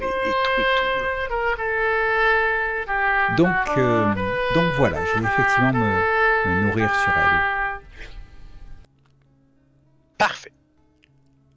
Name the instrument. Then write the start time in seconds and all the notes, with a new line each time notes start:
oboe
0.00 C5
1.29 A#4
1.57 A4
2.87 G4
3.43 F#4
3.65 D4
4.15 B4
4.94 A4
5.22 G4
5.72 A4
6.78 G4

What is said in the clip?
et, et tout et tout. là. Donc, euh, donc voilà, je vais effectivement me, me nourrir sur elle. Parfait.